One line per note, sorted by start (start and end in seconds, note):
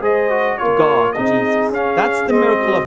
0.00 0.57 G#3
0.00 0.29 G#4
0.00 0.57 C5
0.00 0.57 D#5
0.30 0.58 F#4
0.57 1.18 A#3
0.57 1.15 F4
0.57 1.16 A#4
0.57 1.12 C#5
1.12 1.72 D#4
1.12 2.57 G#4
1.12 1.69 D#5
1.18 1.69 C4
1.69 2.26 C#4
1.69 2.30 C#4
1.69 2.29 F5
2.26 2.82 G#3
2.26 2.85 C4
2.26 2.85 D#5
2.59 2.85 F#4